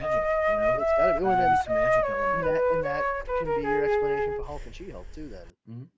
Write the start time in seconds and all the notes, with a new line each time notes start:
0.00 D#5
0.78 E5
1.23 F#5
1.66 D#5
2.02 C#5
2.42 B4
2.82 C#5
3.27 B4
3.45 A#4
3.63 G#4